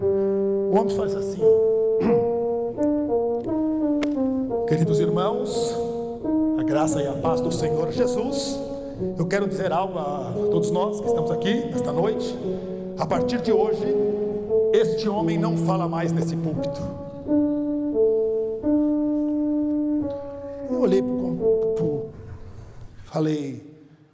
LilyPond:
\new Staff \with { instrumentName = "tuba" } { \time 4/4 \tempo 4 = 87 g2 a4 ais4 | d'8 ais8 dis'8 d'8 c'8 ais8 gis4 | ais4 dis'4 cis'8 b8 ais8 b8 | cis'4 fis2 gis4 |
ais4 b4 fis4 b8 a8 | gis4 a4 e2 | cis'4 d'4 a4 d'4~ | d'4 cis'4 b4 a4 | }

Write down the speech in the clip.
O homem faz assim, ó. Queridos irmãos, a graça e a paz do Senhor Jesus. Eu quero dizer algo a todos nós que estamos aqui nesta noite. A partir de hoje, este homem não fala mais nesse púlpito. Eu olhei para o. Falei,